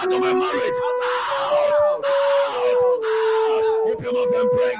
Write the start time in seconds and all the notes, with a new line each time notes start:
0.02 F#4
0.49 B4
1.27 C#5
1.48 D5
2.00 C#5
2.52 B4
2.98 A4
4.01 B4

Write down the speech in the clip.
out of my destiny, marriage. Out Out, out. Open your mouth and pray.